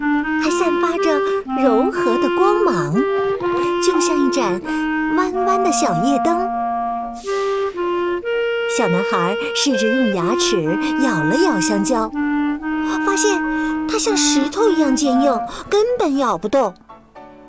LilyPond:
\new Staff \with { instrumentName = "clarinet" } { \time 4/4 \tempo 4 = 124 d'8 dis'8 f'4 g'4 c'4 | f'2 g'4 f'4~ | f'4. dis'4. ais4~ | ais2. g'4 |
f'4 ais'2. | c''4 f'4 dis'2~ | dis'4 d'4 dis'2~ | dis'4 d'4 dis'4 ais4 | }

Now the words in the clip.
还散发着柔和的光芒，就像一盏弯弯的小夜灯。小男孩试着用牙齿咬了咬香蕉，发现它像石头一样坚硬，根本咬不动。